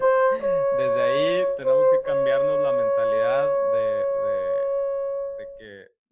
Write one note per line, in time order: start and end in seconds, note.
0.00 0.39 C5
0.39 1.61 C#5
1.63 2.03 C5
2.03 5.65 C#5